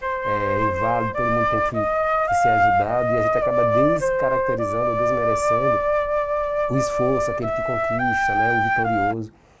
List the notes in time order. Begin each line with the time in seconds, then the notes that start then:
0.01 C5
1.14 D5
1.72 D#5
2.27 F5
2.85 D#5
3.41 D5
4.00 C5
4.57 D5
7.41 E5
7.98 G5
8.84 F5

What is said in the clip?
é inválido, todo mundo tem que, que ser ajudado e a gente acaba descaracterizando ou desmerecendo o esforço, aquele que conquista, né, o vitorioso.